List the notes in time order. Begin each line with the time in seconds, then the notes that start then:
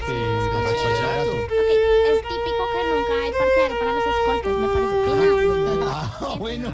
0.00 A#4
1.48 A4
2.23 A#4
3.32 C5
3.69 A#4
4.42 G4